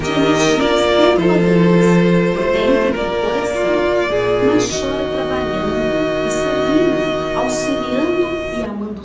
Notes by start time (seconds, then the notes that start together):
0.00 D#3 G4 A#4 D#5
0.58 A#3 F4 D5
1.16 F3 A4 C5
2.35 A3 C5
2.91 A#3 A#4 D5
3.51 A#3 F4
4.10 A#2 G#4
4.70 D#3 F#4 D#5